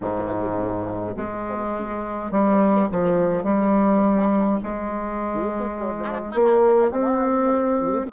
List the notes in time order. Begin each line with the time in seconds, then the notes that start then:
0.01 G#2
1.16 G#3
2.31 G3
2.91 F3
3.43 G3
4.63 G#3
6.34 A#3
6.91 C4